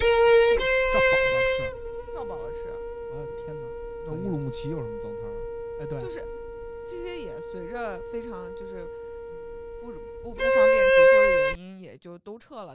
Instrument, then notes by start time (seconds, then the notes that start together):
violin
0.00 A#4
0.59 C5
1.72 A#4
10.38 C5